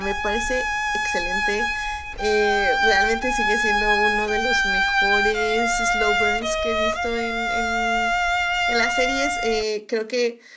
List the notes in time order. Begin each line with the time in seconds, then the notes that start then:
0.00 G#5
2.18 G5
3.21 G#5
4.27 G5
5.33 F5
6.41 D#5
6.94 F5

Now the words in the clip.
Me parece excelente. Eh, realmente sigue siendo uno de los mejores slow burns que he visto en, en, en las series. Eh, creo que,